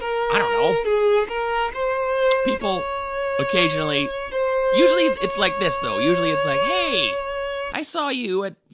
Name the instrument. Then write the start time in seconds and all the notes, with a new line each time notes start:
violin
0.00 A#4
0.84 G#4
1.29 A#4
1.73 C5
2.60 C#5
4.31 C5
5.16 C#5